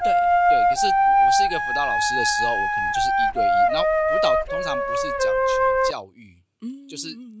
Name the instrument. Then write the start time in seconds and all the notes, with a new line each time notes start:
flute
0.00 F5
0.74 G5
1.47 G#5
2.94 G5
3.35 F5
3.69 D#5
4.47 C#5
5.18 C5